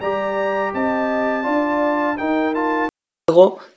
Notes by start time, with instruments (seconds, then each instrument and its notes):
0.00 tuba G3, trombone G4, horn D5, trumpet A#5
0.73 tuba C4, horn D#5, trumpet A5
1.43 tuba D4, trombone F4, horn D5
2.17 trombone D#4, tuba D#4, horn A#4, trumpet G5
2.54 trombone F4, trumpet A5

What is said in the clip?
Algo